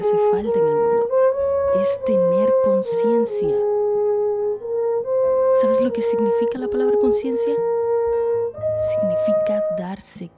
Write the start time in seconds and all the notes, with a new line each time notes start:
0.00 G#4
0.44 A#4
1.09 C5
1.31 C#5
2.00 C5
2.85 A#4
3.27 G#4
4.61 A#4
5.04 C5
5.89 A#4
6.59 G#4
7.22 A#4
8.54 D#5